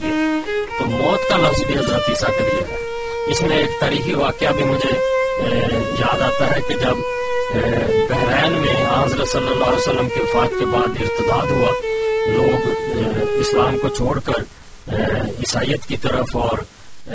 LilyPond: \new Staff \with { instrumentName = "violin" } { \time 4/4 \tempo 4 = 137 dis'4 gis'8 ais'8 c''2 | d''4 c''4 ais'2~ | ais'2 c''2~ | c''4 cis''2 b'4~ |
b'2 a'8 b'8 cis''4~ | cis''4 b'2 ais'4 | fis'4 ais'4 b'4 a'4~ | a'2 gis'2 | }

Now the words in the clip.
گئے۔ تو موت کا لفظ بھی حضرت عیسیٰ کے لیے ہے۔ اس میں ایک تاریخی واقعہ بھی مجھے یاد آتا ہے کہ جب بحرین میں حضرت صلی اللہ علیہ وسلم کے وفات کے بعد ارتداد ہوا، لوگ اسلام کو چھوڑ کر عیسائیت کی طرف اور